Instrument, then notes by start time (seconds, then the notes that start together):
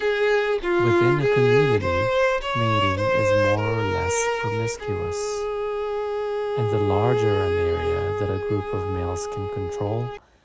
violin
0.00 G#4
0.62 F4
1.20 G#4
1.80 C5
2.41 C#5
2.97 C5
3.56 A#4
4.79 G#4